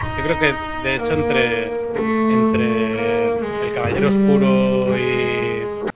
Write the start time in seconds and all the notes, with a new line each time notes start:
0.01 D#4
0.97 A#3
1.97 A3
2.95 A#3
3.42 G#3
3.95 G3
4.91 G#3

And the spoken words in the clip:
Yo creo que, de hecho, entre, entre El Caballero Oscuro y,